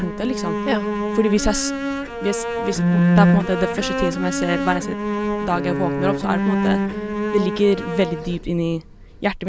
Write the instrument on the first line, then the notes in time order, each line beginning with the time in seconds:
cello
0.00 G#3
1.36 C#4
2.06 A#3
2.76 F3
3.41 A#3
3.80 C4
4.13 C#4
4.80 G#3
5.53 C#3
6.20 G3
6.91 G#3
7.60 A#3